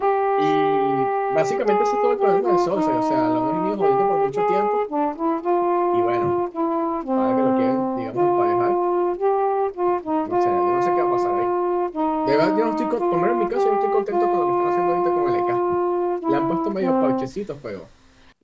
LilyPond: \new Staff \with { instrumentName = "saxophone" } { \time 4/4 \tempo 4 = 111 g'2. gis'4 | g'8 f'8 dis'2 g'4 | gis'4 d'8 e'8 f'2 | e'4 c'2 f'4~ |
f'4 g'4 f'8 dis'8 f'4~ | f'2 dis'2 | f'4 g'4 f'2~ | f'2 e'4 c'4 | }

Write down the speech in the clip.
Y básicamente ese es todo el problema del Sorcerer. O sea, lo han venido jodiendo por mucho tiempo. Y bueno, ahora que lo quieren, digamos, emparejar, no sé, yo no sé qué va a pasar ahí. De verdad, yo no estoy, por menos en mi caso, yo no estoy contento con lo que están haciendo ahorita con el EK. Le han puesto medio parchecitos, pero